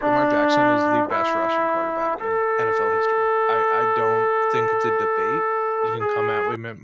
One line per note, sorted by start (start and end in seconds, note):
0.00 1.09 D4
1.09 2.18 E4
2.19 6.00 A4
6.00 6.55 G#4